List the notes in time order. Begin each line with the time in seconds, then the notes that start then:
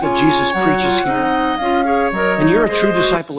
0.00 C#3 F4 C#5 G#5
0.52 F#3 F#4 F#5
0.80 F4
1.03 C4 D#4 D#5
1.57 C#4 F4 F5
1.84 G#4 C#5
2.11 F#3 A#4 D#5
2.38 D#4
2.65 G#3 G#4 C5
2.93 F#4